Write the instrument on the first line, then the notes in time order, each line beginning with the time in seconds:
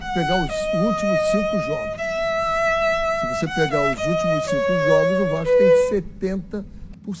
violin
0.00 F#5
0.48 D#5
1.97 E5
3.45 F#5
3.70 E5
3.97 D#5
4.47 C#5
5.44 B4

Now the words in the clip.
de pegar os últimos cinco jogos. Se você pegar os últimos cinco jogos, o Vasco tem 70%